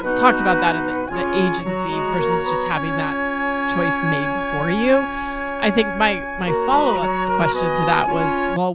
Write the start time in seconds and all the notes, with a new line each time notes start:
0.00 B2 D#4 F#4 B4
1.07 C#3 F4 G#5
1.14 C#5
1.64 F#3 F#4 A#5
1.90 G#3
2.16 A#3
2.43 B3
2.69 C#4 F4 G#5
6.44 A#3 F#4 A#5
6.71 G#3 B4
7.00 F#3 C#5
7.28 A#4
7.50 B3 D#5 G#5
8.06 C#4 F4 C#5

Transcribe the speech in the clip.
talked about that in the, the agency versus just having that choice made mm-hmm. for you i think my my follow-up question to that was well